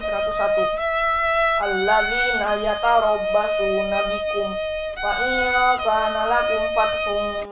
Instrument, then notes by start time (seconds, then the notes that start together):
violin
0.00 D#5
0.79 E5
1.62 F#5
2.46 D#5
4.95 F#5
5.78 D#5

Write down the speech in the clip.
101 alladzina yatarabbasuna bikum fa in kana lakum fathum